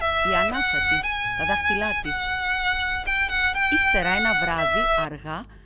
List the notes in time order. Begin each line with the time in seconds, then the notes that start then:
0.00 E5
0.53 F#5
1.02 G#5
2.04 F#5
3.06 G5
3.29 F#5
3.54 G5
4.02 F#5
4.57 E5